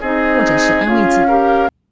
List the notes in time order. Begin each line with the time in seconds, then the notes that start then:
0.00 C4 D#4 G#4 D#5
0.85 C#4 F4 F5
1.27 G4 A#4